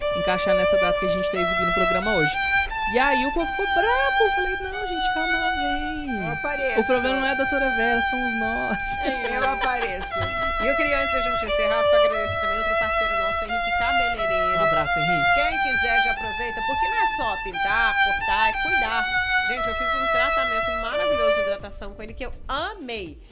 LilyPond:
\new Staff \with { instrumentName = "violin" } { \time 4/4 \tempo 4 = 89 d''2 e''4 fis''8 g''8 | a''4 g''2 fis''4~ | fis''4 g''2.~ | g''2. e''4~ |
e''4 d''4 e''2 | f''4 e''4 f''4 g''4 | a''2 g''4 a''8 g''8 | fis''4 e''2 d''4 | }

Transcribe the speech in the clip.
encaixar nessa data que a gente tá exibindo o programa hoje. E aí o povo ficou brabo. Falei, não, gente, calma, ela vem. Eu apareço. O problema não é a doutora Vera, somos nós. Eu apareço. E eu queria, antes da gente encerrar, só agradecer também outro parceiro nosso, Henrique Cabeleireiro. Um abraço, Henrique. Quem quiser já aproveita, porque não é só pintar, cortar, é cuidar Gente, eu fiz um tratamento maravilhoso de hidratação com ele que eu amei.